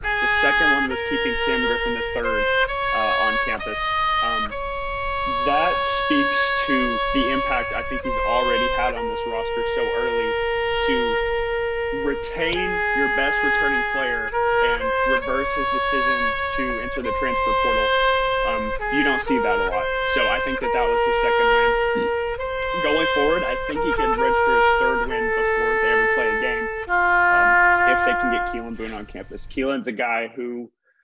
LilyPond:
\new Staff \with { instrumentName = "oboe" } { \time 4/4 \tempo 4 = 67 gis'4 ais'4. c''8 cis''4 | dis''4 cis''2.~ | cis''4 c''4 ais'2~ | ais'2 gis'2 |
ais'8 c''8 cis''2 c''4~ | c''4 gis'8 ais'8 c''4 ais'4~ | ais'4 c''4. ais'16 a'16 ais'4 | a'2 f'2 | }